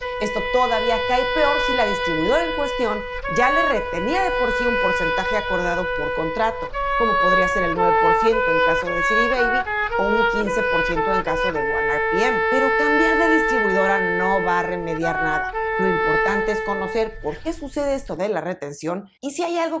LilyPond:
\new Staff \with { instrumentName = "oboe" } { \time 4/4 \tempo 4 = 112 b'1~ | b'2 cis''4 b'4~ | b'1~ | b'8 cis''2 a'4 b'8~ |
b'8 cis''4 fis'8 gis'8 ais'4 b'8~ | b'8 a'8 b'8 a'2~ a'8~ | a'1 | fis'4 a'2. | }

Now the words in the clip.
Esto todavía cae peor si la distribuidora en cuestión ya le retenía de por sí un porcentaje acordado por contrato, como podría ser el 9% en caso de CD Baby o un 15% en caso de OneRPM. Pero cambiar de distribuidora no va a remediar nada. Lo importante es conocer por qué sucede esto de la retención y si hay algo